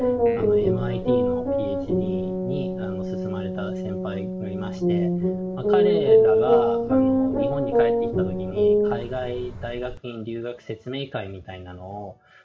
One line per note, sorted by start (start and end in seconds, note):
0.00 0.18 B3
0.18 0.39 A#3
0.41 0.61 G#3
0.63 1.05 F#3
1.05 1.45 B3
1.45 1.87 C#4
1.89 4.80 F#3
4.80 5.22 F3
5.22 5.63 F#3
5.63 6.04 G#3
6.05 6.46 A3
6.46 6.88 A#3
6.89 7.31 C4
7.33 7.72 C#4
7.72 8.13 A#3
8.13 8.54 F#3
8.54 8.96 G#3